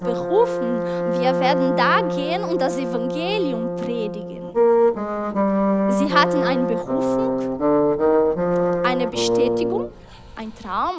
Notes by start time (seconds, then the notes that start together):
0.00 F3
4.54 A#3
4.95 G#3
5.33 G3
6.08 F3
6.85 C3
7.58 D3
7.97 D#3
8.34 F3
9.11 A#2